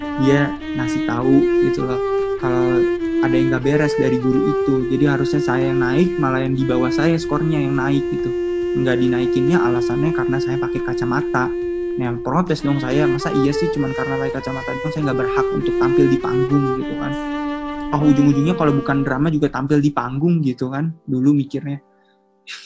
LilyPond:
\new Staff \with { instrumentName = "viola" } { \time 4/4 \tempo 4 = 100 d'4 dis'4 f'4 g'4 | f'4 e'4 a'4 g'4 | f'2. e'4 | f'1~ |
f'1~ | f'4 dis'8 f'8 g'8 a'8 ais'4 | b'4 g'4 f'4 fis'8 g'8 | d'2 c'8 ais4. | }